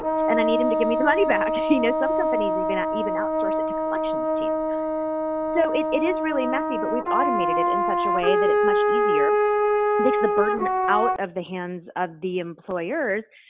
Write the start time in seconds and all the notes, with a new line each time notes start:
0.00 D#4
7.05 F4
8.22 G#4
10.59 F#4